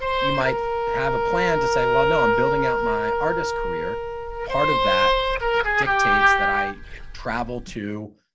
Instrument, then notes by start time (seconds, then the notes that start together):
oboe
0.00 C5
0.44 A#4
4.49 C5
5.40 A#4
5.64 G#4
5.85 G4